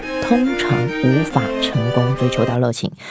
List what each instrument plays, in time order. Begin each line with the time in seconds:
0.00 cello C4, viola D#4, violin C5 G#5
0.43 cello D4, viola F4, violin A#4 F5
0.87 cello D#4, viola D#4, violin G5
1.09 viola D4
1.28 cello A3, viola C4, violin C5 F5
1.54 violin D#5
1.72 cello B3, viola G4, violin D5
2.16 cello C4, violin C5 D#5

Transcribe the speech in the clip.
通常无法成功追求到热情，